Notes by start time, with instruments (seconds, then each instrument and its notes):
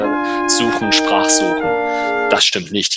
0.00 tuba D4, horn F4, trombone F4, trumpet G#5
0.80 trombone D#4, tuba D#4, horn A#4, trumpet G5
1.60 tuba A#3, trombone D4, trumpet F5
2.02 horn G#4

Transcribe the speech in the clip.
Suchen Sprachsuchen. Das stimmt nicht.